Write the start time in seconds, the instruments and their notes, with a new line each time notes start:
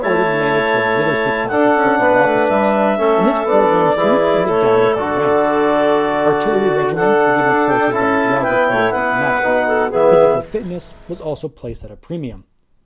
0.00 bassoon A3, trombone E4, clarinet C#5 A5
1.48 trombone D4, bassoon D4, clarinet A4 F#5
1.76 bassoon C#4
1.99 bassoon B3, clarinet B4
2.23 bassoon A3
2.48 bassoon G3, clarinet E5
2.97 bassoon A3, trombone C#4, clarinet A4
3.44 bassoon B3, trombone D4, clarinet D5
3.95 bassoon E3, trombone E4, clarinet G#4
4.44 bassoon A3, clarinet A4 C#5
4.93 bassoon D3, trombone F#4, clarinet D5
6.46 clarinet F#4
6.95 trombone D4, clarinet A4 F#5
7.47 bassoon D4
7.67 clarinet G5
7.91 bassoon C#4, trombone E4, clarinet A5
8.41 bassoon B3, clarinet B4 G5
8.67 bassoon A3, clarinet C#5
8.91 bassoon B3, clarinet B4 F#5
9.42 bassoon B2, trombone D#4
9.67 clarinet A4
9.89 bassoon E3, trombone B3, clarinet G#4 E5